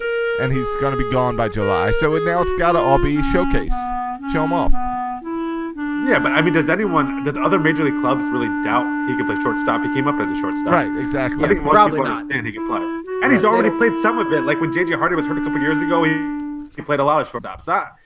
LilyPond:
\new Staff \with { instrumentName = "clarinet" } { \time 4/4 \tempo 4 = 115 ais'4 gis'2 ais'4 | gis'8 fis'8 f'4 cis'4 b4 | cis'4 b4 e'4 d'4~ | d'4 cis'4 d'2~ |
d'1~ | d'1 | e'4 fis'4 e'2~ | e'4 d'2. | }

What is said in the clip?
and he's going to be gone by July. So it, now it's got to all be showcase, show him off. Yeah, but I mean, does anyone, did other major league clubs really doubt he can play shortstop? He came up as a shortstop. Right, exactly. I think most probably people not. understand he can play. And he's Right, they already played some of it. Like when JJ Hardy was hurt a couple years ago, he, he played a lot of shortstops. I,